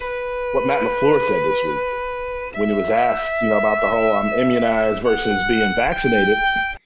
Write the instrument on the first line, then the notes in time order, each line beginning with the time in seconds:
violin
0.00 B4
2.53 E5
5.04 F#5
5.91 G5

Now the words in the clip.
what Matt LaFleur said this week when he was asked, you know, about the whole I'm immunized versus being vaccinated,